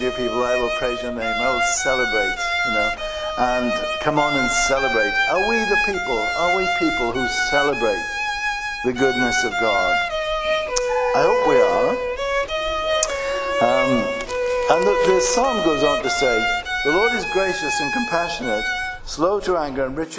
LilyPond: \new Staff \with { instrumentName = "violin" } { \time 4/4 \tempo 4 = 101 dis''2 f''4 fis''4 | f''4 dis''2 f''4 | g''4 gis''4 f''2 | fis''4 gis''2 fis''4 |
f''4 dis''4 b'2~ | b'8 cis''8 dis''4 cis''2 | b'2 dis''4 f''4 | fis''4 gis''2 fis''4 | }